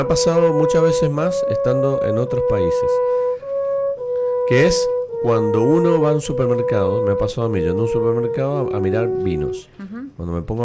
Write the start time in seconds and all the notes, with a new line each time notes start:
0.00 B4
1.13 C#5
2.25 B4
3.39 C#5
3.97 B4
5.08 A#4
6.22 B4
7.37 A#4
8.50 F#4